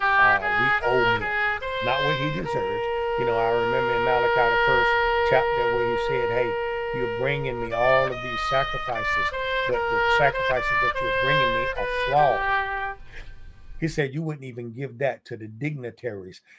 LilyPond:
\new Staff \with { instrumentName = "oboe" } { \time 4/4 \tempo 4 = 148 g'4 gis'4 ais'4 gis'4 | c''2 ais'2~ | ais'1~ | ais'1~ |
ais'2. d''4 | dis''2 d''4 c''4 | ais'4. c''8 d''4 c''4~ | c''4 b'4 g'2 | }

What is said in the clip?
uh, we owe him not what he deserves. You know, I remember in Malachi, the first chapter, where he said, Hey, you're bringing me all of these sacrifices, but the sacrifices that you're bringing me are flawed. He said, You wouldn't even give that to the dignitaries